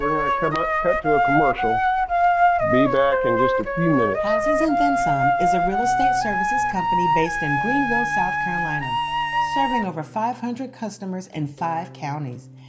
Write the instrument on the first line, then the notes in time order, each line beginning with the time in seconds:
flute
0.00 C#5
0.51 D#5
1.03 F5
1.55 F#5
2.08 F5
2.59 D#5
2.85 C#5
3.10 C5
3.64 C#5
4.14 D#5
4.67 F5
5.70 F#5
6.20 G#5
6.74 A#5
7.25 G#5
8.79 A#5